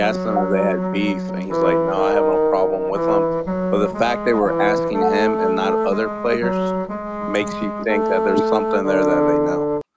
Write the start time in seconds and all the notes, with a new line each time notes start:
0.00 F#3
1.49 E3
1.94 D#3
2.93 E3
3.46 F#3
3.92 G#3
4.43 E3
4.92 A3
5.90 G#3
6.41 F#3
6.88 G#3
7.87 A3
8.82 D3